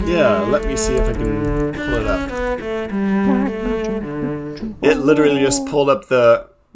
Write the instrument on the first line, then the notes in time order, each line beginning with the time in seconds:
cello
0.00 G#3
0.57 A3
1.16 D3
1.76 D4
2.01 C#4
2.29 B3
2.60 A3
2.90 G3
3.46 A3
4.01 D3